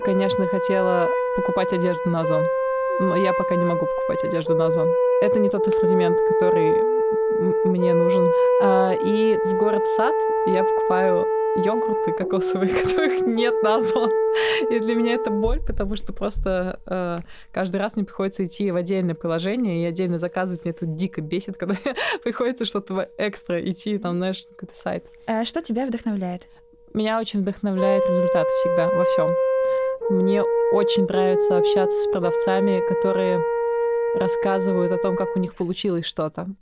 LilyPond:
\new Staff \with { instrumentName = "horn" } { \time 4/4 \tempo 4 = 54 b'2 c''2 | b'4 a'2 b'4 | a'2. fis'4 | a'2 ais'2~ |
ais'1~ | ais'1~ | ais'4 c''2 ais'4 | gis'4 ais'2. | }